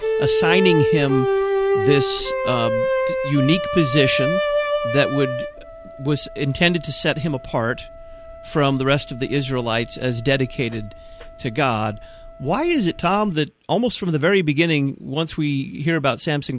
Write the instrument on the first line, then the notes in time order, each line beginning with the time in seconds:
violin
0.00 A4
1.08 G4
2.23 C5
3.34 D5
5.54 E5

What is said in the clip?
assigning him this uh, unique position that would was intended to set him apart from the rest of the Israelites as dedicated to God. Why is it, Tom, that almost from the very beginning, once we hear about Samson